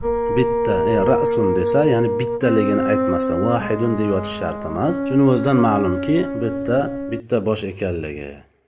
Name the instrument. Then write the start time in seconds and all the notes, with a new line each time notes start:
bassoon
0.01 A#3
2.39 C4
3.58 G#3
4.81 C#4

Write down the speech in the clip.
bitta e, rasun desa ya'ni bittaligini aytmasdan vahidun deb yotish shart emas. Shuni o'zidan ma'lumki bitta bitta bosh ekanligi.